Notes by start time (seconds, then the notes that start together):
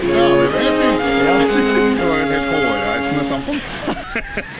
0.00 C#3 F4 G#4
0.06 C#5
0.49 C4 D#4 D#5
0.97 A#3 C#4 F5
1.47 G#3 C4 F#5
1.97 C#4 F5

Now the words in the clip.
Ja, det vil jeg si. Ja. Det var jo et helt hårreisende standpunkt.